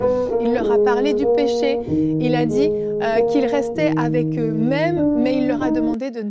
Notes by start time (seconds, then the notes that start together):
0.00 B3
0.30 A#3
0.62 G#3
1.22 A#3
1.87 D#3
2.49 G#3
3.14 A#3
3.75 D#3
4.96 D4
5.61 D#4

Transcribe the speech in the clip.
Mmh. Il leur a parlé du péché. Il a dit euh, qu'il restait avec eux-mêmes, mais il leur a demandé de ne